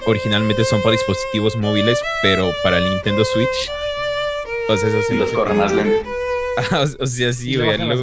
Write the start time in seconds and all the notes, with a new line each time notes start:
0.00 C5
1.62 D5
2.02 E5
2.42 D5
3.04 C5
3.66 D5
4.45 A#4
5.46 G#4
5.67 G4
5.84 A4
6.04 B4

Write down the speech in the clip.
originalmente son para dispositivos móviles, pero para el Nintendo Switch. O sea, eso sí. Y los corre más lento. o, sea, sí, güey. las